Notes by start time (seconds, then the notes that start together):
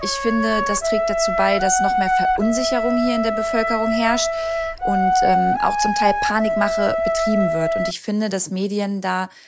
0.00 C#5
0.80 E5
1.58 F#5
2.39 E5
4.78 F#5
5.54 G#5
6.34 E5